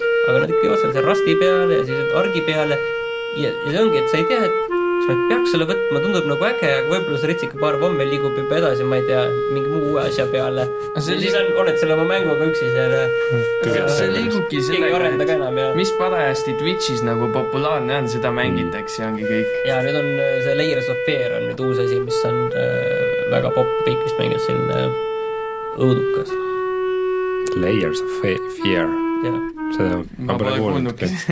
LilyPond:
\new Staff \with { instrumentName = "clarinet" } { \time 4/4 \tempo 4 = 64 ais'8 a'8 g'4 ais'2 | a'4 f'4 ais'2 | gis'1 | ais'2.~ ais'8 fis'8~ |
fis'8 a'2.~ a'8~ | a'8 b'2~ b'8 g'8 a'8 | b'4 a'2~ a'8 g'8 | fis'2~ fis'8 e'4 dis'8 | }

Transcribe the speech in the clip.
aga nad ikka jooksevad selle rasti peale ja siis argi peale ja, ja see ongi, et sa ei tea, et kas ma peaks selle võtma, tundub nagu äge, aga võib-olla see ritsike paar vomme liigub juba edasi, ma ei tea, mingi muu uue asja peale. ja see siis on, oled selle oma mänguga üksi seal ja see liigubki keegi ei arenda ka sellega, enam ja et mis parajasti Twitch'is nagu populaarne on, seda mängitakse ja ongi kõik. ja nüüd on äh, see Layers of Fear on nüüd uus asi, mis on äh, väga popp, kõik vist mängivad selline õudukas, Layers of fe- Fear, jah seda ma pole kuulnudki.